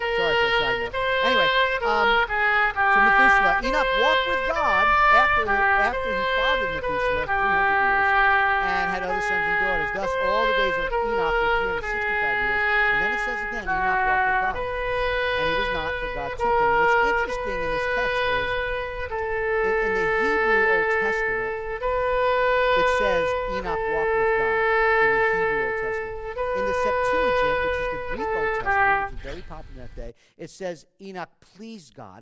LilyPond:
\new Staff \with { instrumentName = "oboe" } { \time 4/4 \tempo 4 = 66 ais'4 c''4 ais'8 gis'8 g'4 | c''4 d''4 g'8 c''4 b'8 | g'2 gis'4 c''4 | ais'4 gis'2 fis'4 |
b'2 ais'4 b'4~ | b'4 a'2. | b'2 a'2~ | a'4 b'2 a'8 g'8 | }